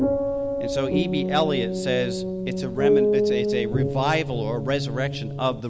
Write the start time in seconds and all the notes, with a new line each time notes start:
0.00 C#4
0.90 F#3
2.77 G#3
3.73 C#3